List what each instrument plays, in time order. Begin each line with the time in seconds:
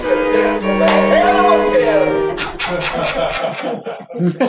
0.00 cello A#3, violin D#4 B4, viola G#4
0.33 cello G#3
0.60 cello G3, viola D#4, violin A#4 C#5
1.17 cello G#3, violin G#4 B4
1.79 cello D#3, violin A#4
2.07 violin G4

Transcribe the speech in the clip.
can dance on the head of a pin?